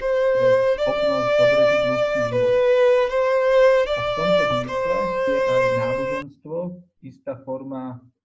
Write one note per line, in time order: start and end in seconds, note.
0.00 0.77 C5
0.77 2.31 D5
2.31 3.09 B4
3.09 3.86 C5
3.86 4.64 D5
4.67 6.22 C5